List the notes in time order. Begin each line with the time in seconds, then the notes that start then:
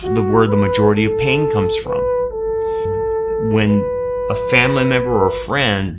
0.02 F#4
0.47 B4
0.93 A4
1.85 B4
2.30 A4
3.65 B4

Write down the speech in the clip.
the where the majority of pain comes from. When a family member or a friend